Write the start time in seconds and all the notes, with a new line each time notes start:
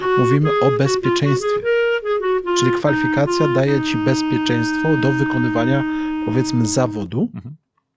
0.00 F#4
0.42 G#4
0.82 F#4
1.01 F4
1.22 F#4
1.39 G#4
1.62 A#4
2.02 G#4
2.19 F#4
2.43 F4
2.82 D#4
3.23 F4
3.64 D#4